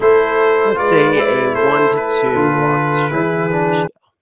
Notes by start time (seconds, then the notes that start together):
0.00 A3 E4 A4 C5
0.75 G#3 F4 B4 D5
1.18 E4
1.54 A3 A4 C5
1.96 B4
2.34 D3 F4
3.10 E3 E4 G#4
3.51 D4